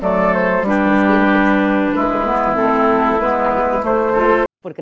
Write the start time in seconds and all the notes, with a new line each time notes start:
0.00 F#3 A3 A4 D5
0.33 C5
0.62 G3 D4 B4
0.68 G4
1.94 G#3 E4
2.24 B3
2.55 A3 C4 A4
3.20 G#3 B3 B4
3.80 A3 C5
4.13 F4 A4